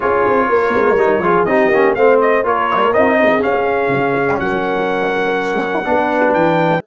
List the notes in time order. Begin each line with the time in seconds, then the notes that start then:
0.00 C#4 F4 G#4 C#5
0.27 C4
0.49 A#3 A#4
0.74 G#3
0.95 G3 D#4
1.19 F3 F4 G#4
1.45 C4 D#4 G4 D#5
1.72 A#3 C#4
1.94 A3 C4 C5 F5
2.20 D#5
2.43 A#3 F4 A#4 C#5
2.93 C4 D#4 D#5
3.20 G#4
3.40 C#4 F5
3.88 C#3
4.39 F#3 A#4 F#5
5.85 B3 D4 B4
6.33 E3 G5